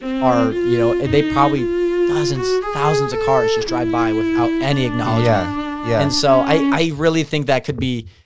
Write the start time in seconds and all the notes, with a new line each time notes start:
0.01 C4
0.51 F4
1.05 D#4
1.57 F4
2.36 F#4
2.61 G#4
3.12 A4
3.68 E4
4.68 D4
6.25 C#4